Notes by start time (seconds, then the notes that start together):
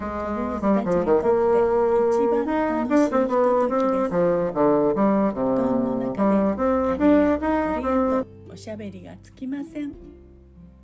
0.00 G#3
0.61 G3
0.84 F3
1.05 D#3
1.22 A#3
2.45 D#4
2.89 D4
3.11 C4
3.28 B3
3.69 C4
4.10 F3
4.53 D3
4.95 G3
5.33 C3
6.16 G3
6.56 C4
6.98 D4
7.40 D#4
7.82 C4